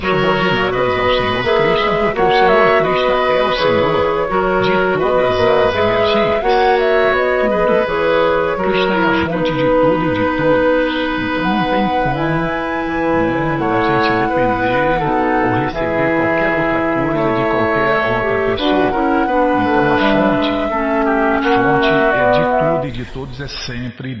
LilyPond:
<<
  \new Staff \with { instrumentName = "flute" } { \time 4/4 \tempo 4 = 84 cis''4 dis''4 e''4 fis''8 e''8 | dis''4 cis''2 dis''4 | e''4 fis''8 e''8 dis''4 cis''4~ | cis''4 b'2. |
fis''4 gis''2 fis''4~ | fis''2 e''2~ | e''2 fis''2 | e''2 fis''8 e''8 d''8 e''8 | }
  \new Staff \with { instrumentName = "oboe" } { \time 4/4 ais'4 b'2 cis''4 | b'2 ais'4 b'4~ | b'4 cis''4. b'4. | ais'4 b'2.~ |
b'2. cis''4 | b'4 a'4 gis'2 | cis''2 b'8 ais'8 b'4~ | b'4 a'8 g'8 fis'2 | }
  \new Staff \with { instrumentName = "clarinet" } { \time 4/4 fis'2 gis'4 fis'4~ | fis'4 gis'4 fis'2 | gis'4 fis'4. gis'16 a'16 gis'4 | fis'8 e'8 dis'2.~ |
dis'4 e'2.~ | e'4 dis'4 e'2~ | e'4 a'8 g'8 fis'8 e'8 d'4~ | d'4 cis'2 b4 | }
  \new Staff \with { instrumentName = "bassoon" } { \time 4/4 fis4 b4 ais8 gis8 ais4 | b4 e4 fis4 b8 ais8 | gis4 ais4 b4 e4 | fis4 b2.~ |
b4 e'4 e4 a4 | b4 b,4 e2 | a2 d'8 cis'8 b8 a8 | g8 gis8 a4 ais4 b4 | }
>>